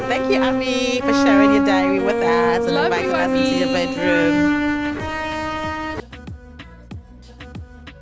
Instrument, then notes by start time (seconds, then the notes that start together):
double bass
0.00 C4
0.99 C#4
1.97 A#3
2.99 C4
3.97 D4
4.98 D#4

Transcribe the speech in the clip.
Thank you, Ami, for sharing your diary with us and Love inviting you, us into your bedroom.